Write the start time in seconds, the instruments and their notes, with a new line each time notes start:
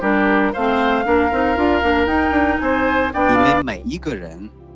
0.00 bassoon G3, clarinet D4, oboe G4, flute A#4
0.52 bassoon A3, clarinet C4, oboe C5, flute F5
1.04 bassoon A#3, clarinet D4, oboe A#4
1.31 bassoon C4, clarinet D#4
1.56 bassoon D4, clarinet F4
1.82 bassoon A#3, clarinet D4
2.06 bassoon D#4, clarinet D#4, flute G5
2.30 bassoon D4
2.59 bassoon C4, oboe C5, flute G#5
3.13 bassoon B3, clarinet D4, oboe D5, flute G5
3.34 flute F5